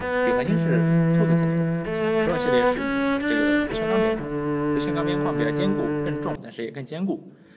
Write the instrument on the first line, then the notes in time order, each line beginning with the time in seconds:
cello
0.00 B3
0.47 E3
1.85 A3
2.30 B3
2.77 C#4
3.20 D4
3.71 A3
4.18 D3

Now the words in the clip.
铝合金是数字系列的，这样，Pro 系列是 这个不锈钢边框，不锈钢边框比较坚固，更重，但是也更坚固，